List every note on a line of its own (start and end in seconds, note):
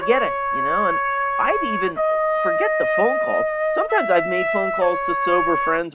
0.00 1.94 C#5
1.96 3.88 D#5
3.88 4.81 E5
4.81 5.78 C#5